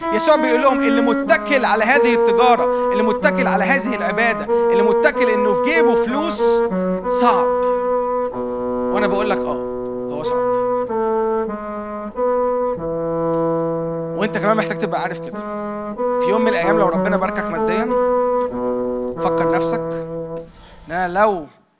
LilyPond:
\new Staff \with { instrumentName = "bassoon" } { \time 4/4 \tempo 4 = 94 e'8 dis'8 cis'4 gis4 ais4 | b4 fis4 gis4 ais4 | b4 ais8 gis8 ais8 fis8 b4~ | b4 b,2. |
b4 a4 gis4 b4 | e1 | gis4 b4 e8 fis8 gis8 a8 | b4 b,4 e2 | }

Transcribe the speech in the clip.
يسوع بيقول لهم اللي متكل على هذه التجارة اللي متكل على هذه العبادة اللي متكل إنه في جيبه فلوس صعب. وأنا بقول لك آه هو صعب. وأنت كمان محتاج تبقى عارف كده. في يوم من الأيام لو ربنا باركك ماديا فكر نفسك إن أنا لو